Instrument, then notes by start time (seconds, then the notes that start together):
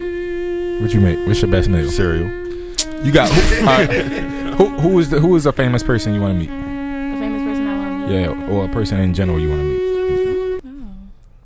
viola
0.00 F4
2.78 D#4
3.67 C#4
5.56 D#4
6.46 C#4
9.23 F#4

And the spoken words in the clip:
What you make? What's your best meal? cereal? You got who, all right. who? Who is the who is a famous person you want to meet? A famous person I want to meet. Yeah, or a person in general you want to meet. I don't know.